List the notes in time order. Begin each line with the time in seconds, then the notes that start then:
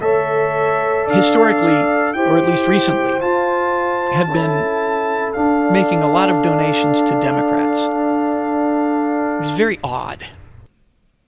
0.00 A3 A4 C#5 E5
1.05 D4 D5 F5
2.13 E4 G4 C5 G5
3.20 F4 A5
4.27 C#4 E4 A4
5.32 D4 F5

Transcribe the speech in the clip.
historically, or at least recently, have been making a lot of donations to Democrats, which is very odd.